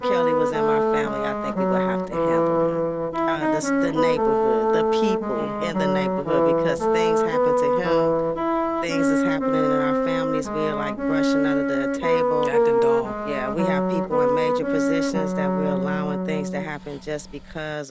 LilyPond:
\new Staff \with { instrumentName = "bassoon" } { \time 4/4 \tempo 4 = 115 b4 a4 gis4 fis4 | e2 e'8 dis'8 cis'8 b8 | a2 gis4 fis4 | e4 a4 b4 e4 |
e'4 cis'4 c'2 | gis4 cis'2 b4 | ais4 gis4 fis4 b4 | cis'4 fis2. | }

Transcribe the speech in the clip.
Kelly was in my family, I think we would have to handle him. Uh, the the neighborhood, the people in the neighborhood, because things happen to him, things is happening in our families. We are like brushing under the table. Acting doll. Yeah, we have people in major positions that we're allowing things to happen just because,